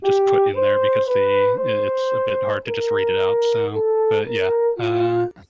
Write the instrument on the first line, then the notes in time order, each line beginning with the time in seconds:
horn
0.02 G4
0.54 C5
1.06 B4
1.57 C5
2.66 A#4
3.72 A4
4.26 A#4
4.76 F4